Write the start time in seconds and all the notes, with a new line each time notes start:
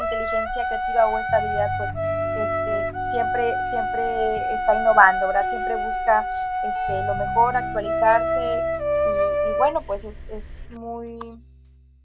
0.00 E5
0.46 F#5
1.94 E5
2.92 F#5
7.81 E5
8.78 D5